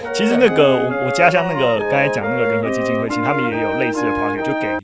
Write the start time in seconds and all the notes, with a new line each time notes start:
0.00 A#3 A#4 C#5 F#5
0.45 C4 G#4 D#5
0.88 C#4 C#5 F5
1.29 F#3 F#4
1.36 A#5
1.53 F4
1.75 G#3 D#4 C5 G#5
2.20 A#3 A#4 C#5 F5
2.62 C4 G4 C5 D#5
3.07 D4 F4 A#4 F5
3.51 D#4 G5
3.93 D4 F4 G#5
4.35 D#4 G5
4.60 C5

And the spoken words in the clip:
其实那个我我家乡那个刚才讲那个人和基金会，其实他们也有类似的 project 就给。